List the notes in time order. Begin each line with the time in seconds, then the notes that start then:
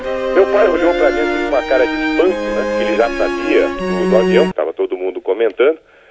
0.00 C4 G4 C5 D#5
0.75 D4 F4 F5
1.17 A#4
1.50 D#4 G5
2.25 G#3 C5 G#5
2.99 C#4 F4 C#5
3.77 F#3 F#4 A#5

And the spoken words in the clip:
Meu pai olhou para mim assim com uma cara de espanto, né? Porque ele já sabia do, do avião, que estava todo mundo comentando.